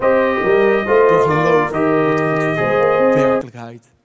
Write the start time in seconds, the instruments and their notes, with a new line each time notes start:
0.00 tuba C4, trombone G4, horn C5, trumpet D#5
0.42 tuba G3, horn A#4
0.86 tuba A3, trombone F4, horn C5
1.27 tuba A#3, horn A#4, trumpet D5
1.71 tuba D#3, trombone G4, trumpet D#5
2.56 tuba G#3, trombone G#4, horn C5
2.79 tuba A#3
2.98 tuba C4